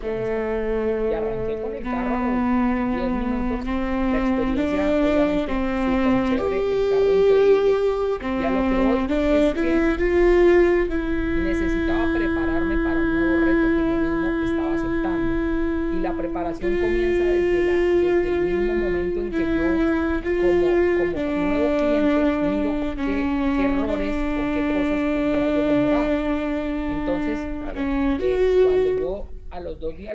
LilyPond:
\new Staff \with { instrumentName = "viola" } { \time 4/4 \tempo 4 = 66 a2 b2 | c'4 d'4 c'4 g'4~ | g'4 c'4 d'8 e'8 f'4 | e'1~ |
e'2~ e'16 f'4.~ f'16~ | f'4~ f'16 e'4 f'4 d'8.~ | d'4~ d'16 cis'4 d'4.~ d'16~ | d'2~ d'8 cis'8 fis'4 | }